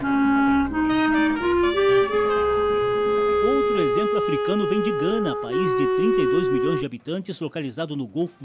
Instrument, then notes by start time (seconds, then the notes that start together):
clarinet
0.00 C#4
0.69 D#4
1.39 F4
1.73 G4
2.08 G#4
5.48 F#4